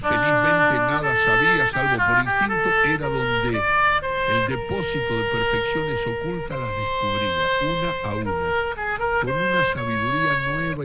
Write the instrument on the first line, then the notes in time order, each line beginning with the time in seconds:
oboe
0.02 D4
1.02 A4
1.72 G4
1.97 F4
2.25 G4
2.48 A4
3.02 A#4
3.52 D5
4.01 C5
4.50 A#4
6.50 C5
8.25 A#4
8.77 G#4
8.99 A#4
9.26 C5
9.76 C#5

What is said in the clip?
felizmente nada sabía, salvo por instinto, era donde el depósito de perfecciones ocultas las descubría, una a una, con una sabiduría nueva